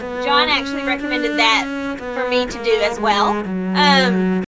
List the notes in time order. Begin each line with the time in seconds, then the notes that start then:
0.00 B3
0.51 C#4
0.99 D4
1.48 C#4
1.99 B3
2.50 A#3
2.96 G#3
3.44 F#3